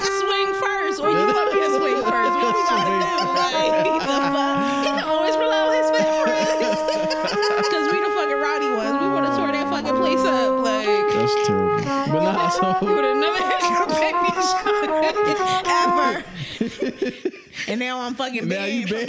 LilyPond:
\new Staff \with { instrumentName = "trombone" } { \time 4/4 \tempo 4 = 119 g'2 gis'4 g'4 | f'2. dis'4 | cis'2 dis'2~ | dis'2~ dis'8 gis'4.~ |
gis'4. cis'2 c'8~ | c'4. gis'2 cis'8 | dis'8 f'8 fis'8 gis'4 fis'8 f'8 dis'8 | f'8 fis'8 gis'8 dis'8 gis'8 fis'8 f'4 | }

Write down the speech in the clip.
swing first, or you want me to swing first? What we about to do? Like the fuck? he can always rely on his fat friends. Because we the fucking rowdy ones. We would have tore that fucking place up. Like That's terrible. But nah, so you would have never had your baby shot. ever. and now I'm fucking now you banned.